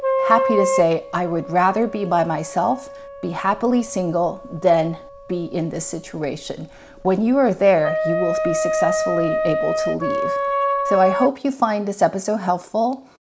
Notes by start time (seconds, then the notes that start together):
0.00 C5
0.85 C#5
7.82 D#5
9.98 C#5